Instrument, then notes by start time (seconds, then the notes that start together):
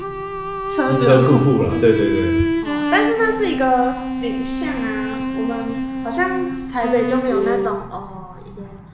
viola
0.00 G4
1.70 E4
2.65 D4
3.16 C4
6.80 B3
7.30 G3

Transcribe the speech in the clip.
车机车子的瀑布了，对对对。哦，但是那是一个景象啊，我们好像台北就没有那种哦